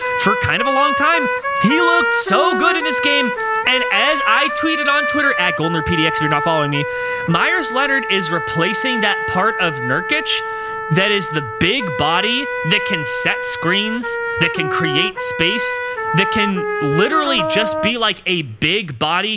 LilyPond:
\new Staff \with { instrumentName = "trumpet" } { \time 4/4 \tempo 4 = 107 b'4 cis''4 b'8 cis''8 ais'4 | fis'4 b'4 a'8 b'8 cis''4 | d''2 a'2 | b'4 a'2.~ |
a'1~ | a'4 b'2.~ | b'4 ais'4 fis'4 b'4~ | b'8 a'4 gis'4 fis'16 e'16 dis'4 | }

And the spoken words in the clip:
for kind of a long time. He looked so good in this game. And as I tweeted on Twitter at Goldner PDX, if you're not following me, Meyers Leonard is replacing that part of Nurkic that is the big body that can set screens, that can create space, that can literally just be like a big body.